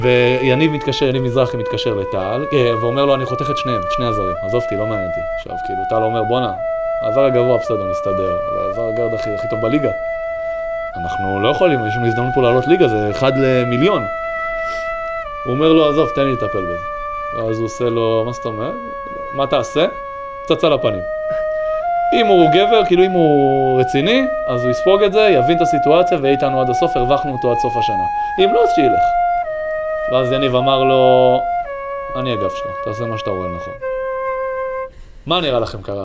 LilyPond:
\new Staff \with { instrumentName = "flute" } { \time 4/4 \tempo 4 = 55 a'4 b'4 cis''4 d''4 | e''4 fis''4 e''4 d''4 | e''2 fis''2 | e''2 d''2 |
cis''2. dis''4 | f''4 fis''4 dis''4 f''4 | fis''4 gis''4 f''4 dis''4 | f''4 cis''2 c''4 | }